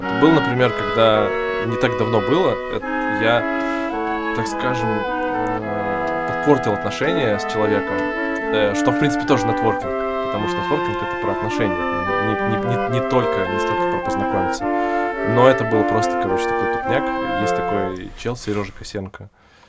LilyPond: <<
  \new Staff \with { instrumentName = "flute" } { \time 4/4 \tempo 4 = 107 fis''4 e''2 dis''4~ | dis''4 gis''4 e''4 fis''8 gis''16 a''16 | gis''4 fis''4 e''2~ | e''2.~ e''8 f''8~ |
f''8 g''4 e''4 a''4.~ | a''4. g''4 f''8 e''4 | a''4 g''4 f''4 e''4 | f''4 g''4.~ g''16 f''4~ f''16 | }
  \new Staff \with { instrumentName = "oboe" } { \time 4/4 ais'4 b'4 cis''4 b'4~ | b'4 gis'2 cis''4 | b'4. a'8 gis'2~ | gis'8 a'2.~ a'8~ |
a'8 g'4 c''2~ c''8~ | c''8 d''2 b'8 c''4~ | c''4. ais'8 a'2~ | a'4 d''4 c''2 | }
  \new Staff \with { instrumentName = "clarinet" } { \time 4/4 cis'4 gis'4 fis'2~ | fis'4 dis'4 e'2~ | e'4 dis'4 b2~ | b8 cis'8 b8 cis'8 d'8 e'8 cis'8 d'8~ |
d'4. g'4 f'4.~ | f'4. g'2~ g'8 | f'4 e'4 f'4 g'4 | f'2 e'4 a'4 | }
  \new Staff \with { instrumentName = "bassoon" } { \time 4/4 fis4 gis4 ais4 b4~ | b4 c'4 cis'4 a4 | gis8 a8 b4 e2~ | e8 a8 gis8 a8 b8 cis'8 a8 d'8~ |
d'8 b4 c'4 f4 f'8 | e'8 d'8 c'8 b8 g4 c'8 ais8 | a8 f8 c'4 d'4 cis'4 | d'8 c'8 ais4 c'4 f4 | }
>>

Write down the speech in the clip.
Это был, например, когда не так давно было, это я, так скажем, э, подпортил отношения с человеком, э, что, в принципе, тоже нетворкинг, потому что нетворкинг— это про отношения, это не, не, не, не, только, не столько про познакомиться. Но это было просто, короче, такой тупняк. Есть такой чел, Сережа Косенко,